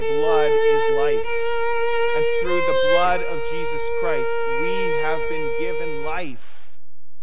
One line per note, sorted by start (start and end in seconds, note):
0.00 1.23 A4
1.23 2.45 A#4
2.45 3.06 C5
3.08 6.17 A#4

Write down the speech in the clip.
blood is life. And through the blood of Jesus Christ, we have been given life.